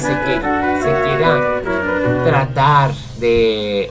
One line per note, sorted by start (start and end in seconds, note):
0.00 0.20 B3
0.00 0.21 D4
0.00 0.42 B4
0.00 0.41 G#5
0.23 0.41 C#4
0.23 0.40 E4
0.40 0.82 D4
0.40 1.62 F#4
0.40 0.62 A4
0.40 0.80 F#5
0.62 0.82 B4
0.80 1.23 A#3
0.80 1.22 C#5
0.80 1.21 E5
1.22 1.63 B3
1.22 1.62 B4
1.22 1.64 D5
1.63 2.04 F#3
1.63 1.80 E4
1.63 2.03 A#4
1.63 1.85 C#5
1.80 2.41 D4
1.80 2.45 B4
2.03 2.45 B2
2.03 2.44 F#4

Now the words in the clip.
se, que se quiera tratar de